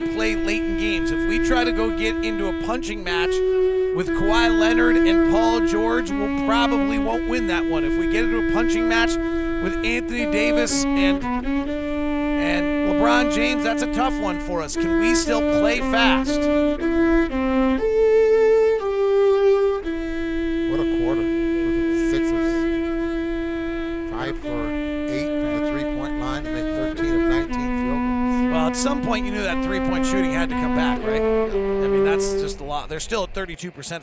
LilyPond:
\new Staff \with { instrumentName = "viola" } { \time 4/4 \tempo 4 = 59 e'2. fis'4 | e'2 cis'4 e'4~ | e'2 d'8 cis'8 b16 cis'16 d'8~ | d'2~ d'8 e'8 d'8 c'8 |
d'8 e'8 c'8 a'4 g'4 e'8~ | e'1 | d'2 dis'8 e'8 b4~ | b4 c'4 b8 a8 g4 | }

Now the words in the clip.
play late in games? If we try to go get into a punching match with Kawhi Leonard and Paul George, we'll probably won't win that one. If we get into a punching match with Anthony Davis and and LeBron James, that's a tough one for us. Can we still play fast? What a quarter for the Sixers. Five for eight from the three point line. He made 13 of 19 field goals. Well, at some point, you knew that three point shooting had to come back, right? Yeah. I mean, that's just a lot. They're still at 32%